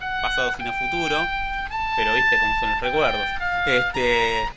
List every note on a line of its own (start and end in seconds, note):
0.00 0.57 F#5
0.58 1.70 G5
1.70 2.83 A5
2.83 3.39 G5
3.40 3.93 F5
3.93 4.49 A#5